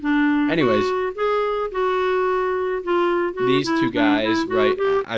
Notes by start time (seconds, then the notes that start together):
0.00 D4
0.57 F#4
1.15 G#4
1.71 F#4
2.83 F4
3.33 F#4
3.63 E4
3.92 D4
4.21 E4
4.46 F#4
4.76 G4